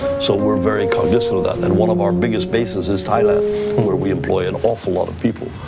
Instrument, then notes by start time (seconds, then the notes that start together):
tuba
0.00 C#4
0.38 C4
0.77 A#3
1.56 F3
2.34 F#3
3.13 G#3
3.89 C#3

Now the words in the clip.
So we're very cognizant of that. And one of our biggest bases is Thailand, where we employ an awful lot of people,